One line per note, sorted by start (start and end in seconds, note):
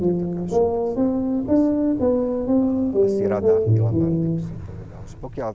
0.00 0.49 F3
0.51 0.96 A#3
0.96 1.45 C4
1.48 1.96 D4
1.99 2.47 B3
2.47 2.93 C4
2.93 3.41 G3
3.41 3.65 A3
3.65 3.90 A2
3.91 4.40 E3